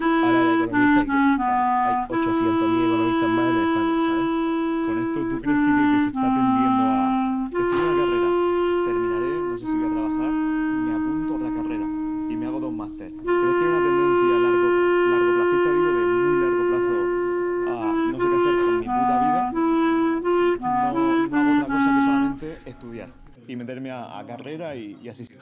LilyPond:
\new Staff \with { instrumentName = "clarinet" } { \time 4/4 \tempo 4 = 86 e'4 d'8 cis'8 b4 e'4~ | e'2.~ e'8. d'16~ | d'8. c'2 f'4~ f'16~ | f'4.~ f'16 dis'2~ dis'16~ |
dis'2. f'4~ | f'1~ | f'4. e'8 f'4 b4 | e'4 f'8 b8 e'8 d'8 cis'4 | }